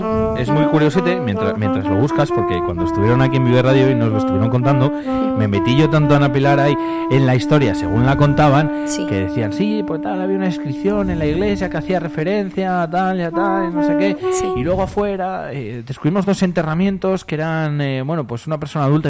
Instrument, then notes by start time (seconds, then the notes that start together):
saxophone
0.00 A3
0.46 D4
0.92 B3
1.33 A3
1.61 C4
1.82 D4
2.06 E4
2.26 F4
2.73 E4
3.65 D4
4.10 C4
4.58 D4
5.03 C4
5.50 E4
5.97 D4
6.40 E4
7.31 D4
13.28 E4
13.72 D4
14.20 F#4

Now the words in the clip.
es muy curiosete mientras, mientras lo buscas, porque cuando estuvieron aquí en Vive Radio y nos lo estuvieron contando, me metí yo tanto a Ana Pilar ahí en la historia, según la contaban, que decían, sí, pues tal, había una inscripción en la iglesia que hacía referencia a tal y a tal, y no sé qué. Y luego afuera eh, descubrimos dos enterramientos que eran, eh, bueno, pues una persona adulta